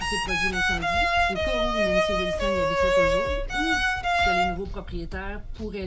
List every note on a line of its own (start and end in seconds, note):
0.00 0.27 A#5
0.28 0.52 G#5
0.52 0.79 F#5
0.81 1.34 F5
1.34 2.39 D#5
2.39 3.46 C#5
3.49 4.03 F#5
4.03 4.56 F5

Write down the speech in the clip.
où s'est produit l'incendie, au cas où Nancy Wilson y habiterait toujours ou que les nouveaux propriétaires pourraient